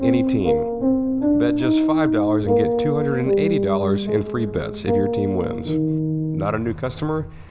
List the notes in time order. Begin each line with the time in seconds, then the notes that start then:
0.00 C4
0.44 A#3
0.81 C4
1.21 D4
1.60 D#4
2.46 A#3
3.25 G3
4.06 G#3
4.86 A#3
5.65 D#3